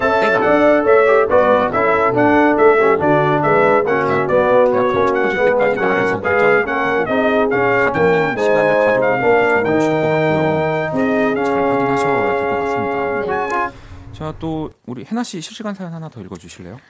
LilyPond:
<<
  \new Staff \with { instrumentName = "trumpet" } { \time 4/4 \tempo 4 = 140 a''4 fis''4 e''4 d''4 | e''4 fis''4 e''4 d''4 | e''4 fis''8 e''8 d''4 cis''4 | fis''4 f''8 fis''4 f''4 fis''8~ |
fis''8 dis''4 f''4 g''4 gis''8~ | gis''4 f''4. g''4.~ | g''4. dis''4 f''4.~ | f''2. gis''4 | }
  \new Staff \with { instrumentName = "horn" } { \time 4/4 e''4 d''4 cis''4 b'4 | a'2~ a'8 g'8 fis'4 | b'4 fis'2.~ | fis'8 gis'4 ais'4 b'4 ais'8~ |
ais'8 gis'2 ais'4 c''8~ | c''4. ais'2~ ais'8~ | ais'4. gis'2~ gis'8~ | gis'1 | }
  \new Staff \with { instrumentName = "trombone" } { \time 4/4 a'2~ a'8 g'8 fis'4 | e'4 d'4. cis'8 d'4~ | d'4 cis'4 b4. cis'8~ | cis'8 b4 cis'4 gis'4 cis'8~ |
cis'8 dis'4 cis'2 dis'8~ | dis'4. d'4 dis'4.~ | dis'2~ dis'8 cis'4.~ | cis'2. fis'8 f'8 | }
  \new Staff \with { instrumentName = "tuba" } { \time 4/4 cis'4 d'4 a4 b4 | cis'4 d'4 a4 d4 | gis4 ais4 b4. ais8~ | ais8 gis4 fis4 gis4 ais8~ |
ais8 c'4 cis'4 ais4 gis8~ | gis4. ais4 dis4.~ | dis4. c'4 cis'4.~ | cis'1 | }
>>